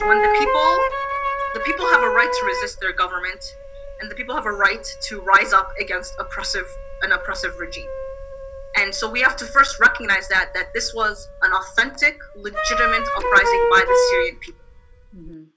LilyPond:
\new Staff \with { instrumentName = "flute" } { \time 4/4 \tempo 4 = 134 gis'4 c''4 cis''2 | b'2 cis''2~ | cis''1~ | cis''1~ |
cis''1~ | cis''1~ | cis''1 | dis''4 cis''8 b'8 ais'4 b'4 | }